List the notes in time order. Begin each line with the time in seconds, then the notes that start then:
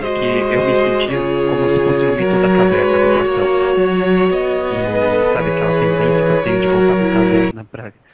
0.00 G#3 F#4 C5 D#5
1.08 C#3 F4 G#4 C#5
2.17 F#3 F#4 A#4
2.69 G#3 B4
3.24 A#3 C#5
3.76 F#3
4.30 B3 D#5
4.84 G#4 B4
5.10 A4
5.37 E3 G#4 C#5
6.44 F#3 F#4 A#4
6.99 E4